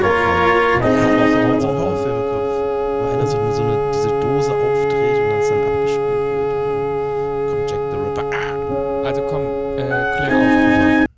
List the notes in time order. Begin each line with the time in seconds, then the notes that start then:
0.00 A#3 F4 A#4 C#5
0.81 C4 D#4 G#4 D#5
1.58 C#4 F5
3.18 C#3
8.68 C#4
9.89 F#5
10.28 C4 D#4 G#5